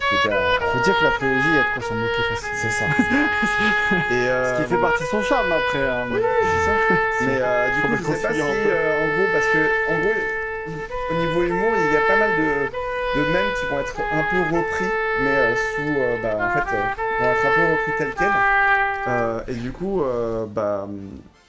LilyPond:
\new Staff \with { instrumentName = "oboe" } { \time 4/4 \tempo 4 = 99 cis''8 b'8 ais'4 gis'4 ais'4 | gis'2.~ gis'8. ais'16~ | ais'16 b'2 a'4.~ a'16~ | a'16 gis'4 a'2~ a'8.~ |
a'2 b'4 a'4~ | a'4 b'2 gis'4 | a'2. f'8 g'8 | a'2 g'2 | }